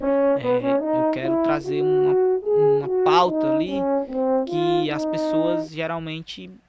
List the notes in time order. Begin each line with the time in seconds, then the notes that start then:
0.00 C#4
0.41 B3
0.60 C#4
0.79 D#4
1.22 E4
1.64 F#4
2.42 G#4
2.83 F#4
3.25 D#4
3.66 C#4
4.07 C4
4.46 F4
4.86 D#4